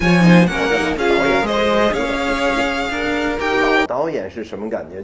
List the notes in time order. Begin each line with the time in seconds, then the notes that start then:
0.00 F3 F4 C#5 G#5
0.20 D#4 C5
0.46 A#3 C#4 A#4 F#5
0.72 D#4
0.96 C#4 F4 G#4 F5
1.22 F#4 A#4
1.42 G#3 G#4 C5 D#5
1.92 C#4 C#5 F5
2.90 D4 A#4
3.39 D#4 G4 G5